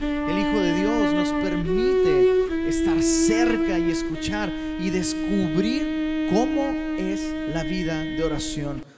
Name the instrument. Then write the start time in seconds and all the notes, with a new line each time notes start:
viola
0.00 D4
1.65 F#4
2.48 E4
4.13 D#4